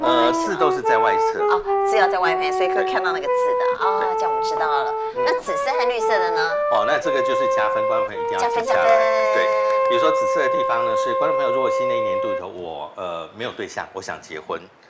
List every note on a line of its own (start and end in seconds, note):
0.00 0.54 E4
0.55 0.82 F#4
0.82 1.34 A4
1.34 1.61 G#4
1.62 2.16 G4
2.16 3.23 F#4
3.23 3.77 B4
3.78 5.13 A4
5.13 5.40 B4
5.44 5.69 C#5
5.69 5.94 B4
5.94 6.48 A4
6.48 7.02 D5
7.02 8.10 C5
8.12 8.64 A#4
8.64 12.43 C5